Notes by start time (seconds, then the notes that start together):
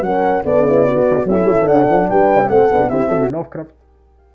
0.00 F#3 C#4 A#4 F#5
0.44 B3 D4 B4 D5
0.66 E4
0.86 F#4
1.27 C#4 E4 A4 E5
1.67 D4 F#5
2.08 G3 B4 G5
2.48 A3 C4 A4 F#5
2.71 B3 D4
2.89 C4 E4 G4 E5
3.08 F#4 A4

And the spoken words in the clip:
o los profundos de Dagon para los que gustan de Lovecraft.